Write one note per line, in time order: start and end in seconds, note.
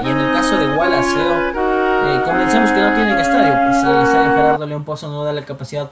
0.00 0.77 C4
0.00 0.76 D#4
0.00 0.78 D#5
0.00 1.54 G#5
0.77 1.53 C#4
0.77 1.53 F4
0.77 1.18 C#5
1.18 1.53 B4
1.53 2.30 D#4
1.53 2.29 F#4
1.53 2.27 A#4
1.53 3.06 F#5
2.27 3.06 C4
2.27 3.05 D#4
2.27 3.79 G#4
3.06 4.56 C#4
3.06 3.84 C#4
3.06 3.81 F5
3.81 4.56 A#3
3.81 4.56 F#4
3.81 4.56 F#5